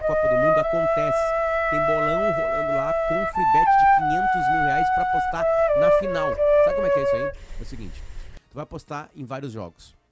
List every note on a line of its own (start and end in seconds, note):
0.00 0.62 D#5
0.62 3.32 E5
3.33 3.66 A5
3.66 3.99 G5
3.99 5.34 F#5
5.37 5.68 E5
5.68 6.01 D5
6.02 6.36 C#5
6.36 6.68 D5
6.68 7.35 C#5